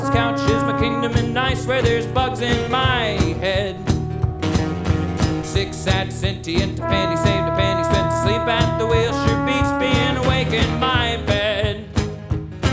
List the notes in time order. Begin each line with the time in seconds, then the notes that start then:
0.00 C#4
1.12 F#4
6.80 E4
9.08 C#4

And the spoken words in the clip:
This couch is my kingdom, and I swear there's bugs in my head. Six sad sentient a penny saved a penny spent to sleep at the wheel. Sure beats being awake in my bed.